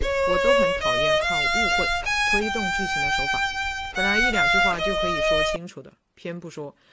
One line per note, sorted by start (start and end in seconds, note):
0.02 0.81 C#5
0.81 1.21 D#5
1.21 2.03 F5
2.05 2.41 G#5
2.41 3.93 G5
3.95 4.33 F#5
4.33 4.73 F5
4.78 5.56 D#5